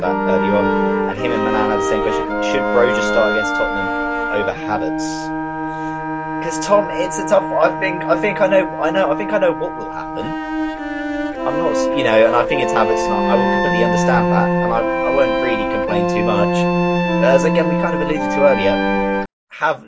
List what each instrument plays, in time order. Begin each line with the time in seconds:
0.00 cello G3, saxophone D4, oboe A#4, horn A#4
0.56 horn A4
1.15 cello C4, saxophone D#4, horn G4, oboe D#5
1.72 cello A#3
2.27 cello G#3, horn C5, oboe F5
3.37 cello A#3, saxophone D4, horn A#4
4.53 cello D#3, saxophone D#4, oboe G5
10.23 cello D#4
10.77 cello D4
11.32 cello C4, saxophone E4, horn C5
11.93 cello A#3
12.47 cello A3, saxophone F4, oboe A5
13.07 cello G3
13.62 cello F3
14.75 cello C4, saxophone E4, oboe G5
15.87 cello F3, saxophone F4, oboe A5
17.02 saxophone E4
18.12 cello G3, saxophone D4, oboe G5
18.68 horn B4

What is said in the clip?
that earlier on. And him and Manan had the same question. Should Broja start against Tottenham over Havertz? Because Tom, it's a tough. I think I think I know I know I think I know what will happen. I'm not, you know, and I think it's Havertz. Not, I will completely understand that, and I I won't really complain too much. But as again, we kind of alluded to earlier, have